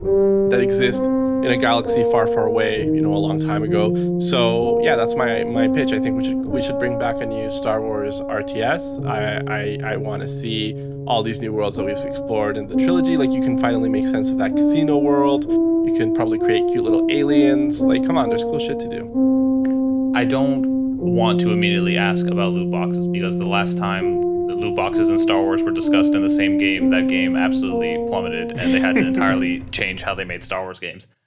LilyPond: \new Staff \with { instrumentName = "tuba" } { \time 4/4 \tempo 4 = 65 g4 c'4 ais4 dis4 | f4 ais4 c'4 cis'4~ | cis'4.~ cis'16 cis2~ cis16~ | cis8. cis'4 c'2 d'16~ |
d'8. e'4 f'8 e'8 d'8 c'8 ais16~ | ais8. c'2 f4~ f16~ | f2 f'4 e'4 | d'4 c'4 ais4 c'4 | }